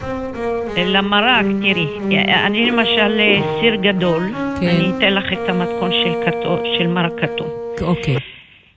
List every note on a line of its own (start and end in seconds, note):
0.00 0.34 C4
0.34 0.67 A#3
0.67 1.33 G#3
1.34 1.67 G3
1.67 2.00 G#3
2.00 2.30 G3
2.30 2.63 G#3
2.68 3.34 A#3
3.35 4.01 D#3
4.01 4.32 D#4
4.32 4.65 C#4
4.67 5.32 C4
5.32 8.15 A#3